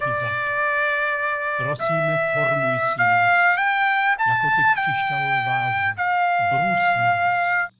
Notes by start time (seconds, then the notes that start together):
0.00 D5
1.79 E5
2.98 F5
3.56 G5
4.18 A5
4.76 G5
5.96 F5